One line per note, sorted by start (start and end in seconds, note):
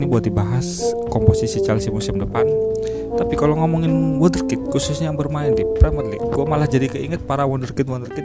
0.00 0.77 F3
0.79 1.17 A#3
1.17 1.53 A3
1.53 2.30 G3
2.33 3.09 A3
3.09 3.85 A#3
3.85 4.62 C4
4.65 5.41 C#4
5.41 6.17 A3
6.17 6.94 A#3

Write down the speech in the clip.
nih buat dibahas komposisi Chelsea musim depan. Tapi kalau ngomongin wonderkid khususnya yang bermain di Premier League, gue malah jadi keinget para wonderkid wonderkid